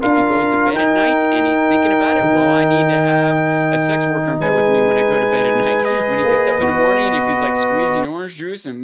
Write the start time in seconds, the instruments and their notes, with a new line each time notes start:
0.00 tuba D4, trombone F4, horn A#4, trumpet F5
0.72 tuba D#4, trombone D#4, trumpet G5
2.20 tuba D#3
4.39 tuba G#3, horn B4, trumpet G#5
5.84 trombone G#4, trumpet D#5
6.23 tuba A#3
6.59 tuba B3, trombone F#4